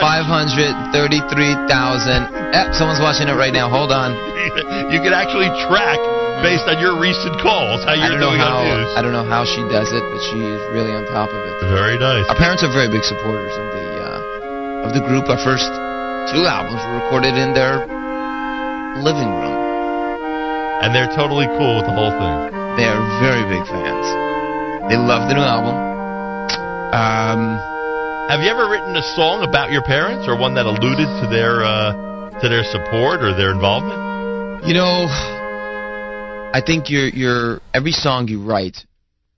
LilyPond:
<<
  \new Staff \with { instrumentName = "flute" } { \time 4/4 \tempo 4 = 52 gis'2 dis''2 | f''2 dis''2 | cis''4 dis''2.~ | dis''8 f''2 g''4 gis''8~ |
gis''8 f''4 g''4 f''4 ais''8~ | ais''8 a''4 f''4 g''4.~ | g''2 dis''2 | c''4 ais'4 c''2 | }
  \new Staff \with { instrumentName = "oboe" } { \time 4/4 dis'4 f'8 g'8 gis'4 c''4 | cis''2. c''4 | cis''4 c''2.~ | c''8 cis''2. c''8~ |
c''8 ais'2~ ais'8 c''8 d''8~ | d''8 c''4 ais'2~ ais'8~ | ais'1 | gis'4 ais'4 gis'2 | }
  \new Staff \with { instrumentName = "clarinet" } { \time 4/4 c'4 cis'4 dis'4 gis'4~ | gis'4 ais'2 gis'4~ | gis'1~ | gis'2~ gis'8 ais'4 dis'8~ |
dis'8 f'4 dis'4 d'4 g'8~ | g'8 f'8 dis'8 d'4 dis'4.~ | dis'1~ | dis'1 | }
  \new Staff \with { instrumentName = "bassoon" } { \time 4/4 gis4 cis'4 c'4 gis4 | cis'8 c'8 ais8 gis8 fis4 gis4 | f4 gis2.~ | gis8 cis'4 c'4 ais4 c'8~ |
c'8 d'4 dis'4 ais8 a8 g8~ | g8 d4 g4. f8 dis8~ | dis2 g2 | gis4 g4 gis2 | }
>>